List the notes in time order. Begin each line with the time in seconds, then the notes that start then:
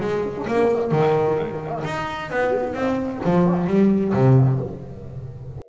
0.00 G#3
0.47 A#3
0.91 D#3
1.84 D#4
2.30 B3
2.74 C4
3.24 F3
3.67 G3
4.13 C3